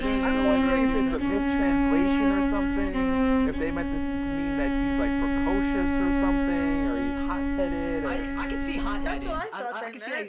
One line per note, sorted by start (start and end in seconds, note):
0.00 1.18 C4
1.19 2.93 C#4
2.93 3.51 C4
3.52 9.40 C#4